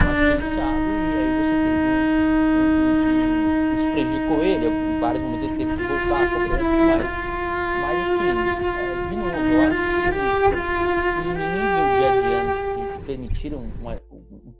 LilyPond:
\new Staff \with { instrumentName = "cello" } { \time 4/4 \tempo 4 = 148 d'4 dis'2.~ | dis'1~ | dis'1~ | dis'2~ dis'16 f'4.~ f'16~ |
f'16 e'4 f'2~ f'8.~ | f'2. dis'4 | f'4 g'4 f'2 | g'1 | }